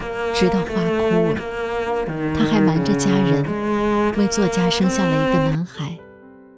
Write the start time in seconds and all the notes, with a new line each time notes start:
0.00 A#3
0.67 A3
1.38 A#3
2.07 D#3
2.75 C#3
3.46 G#3
4.13 A#3
4.82 C4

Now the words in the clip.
直到花枯萎。她还瞒着家人。为作家生下了一个男孩。